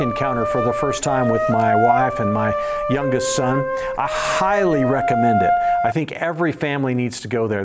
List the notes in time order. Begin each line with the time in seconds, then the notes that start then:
0.00 D5
1.02 D#5
1.51 F5
1.99 D5
2.99 C5
3.99 D#5
4.94 F5